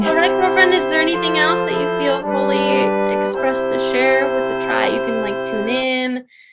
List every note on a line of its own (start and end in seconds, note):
0.00 1.13 C3
0.00 1.11 E4
0.00 1.11 G4
0.00 2.24 C5
1.11 2.23 F3
1.11 1.68 F4
1.11 2.22 A4
1.72 2.20 E4
2.20 3.34 G3
2.20 3.31 D4
2.20 5.83 G4
2.27 3.33 B4
3.33 5.84 C3
3.33 5.84 E4
3.33 5.83 C5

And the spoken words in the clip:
Yeah. All right, girlfriend. Is there anything else that you feel fully expressed to share with the tribe? You can like tune in